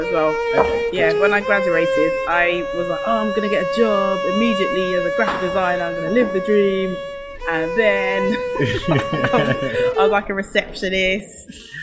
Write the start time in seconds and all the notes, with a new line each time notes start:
0.00 A#4
0.95 G#4
1.40 C5
2.29 C#5
7.39 B4
8.80 C#5
9.72 B4
9.94 A4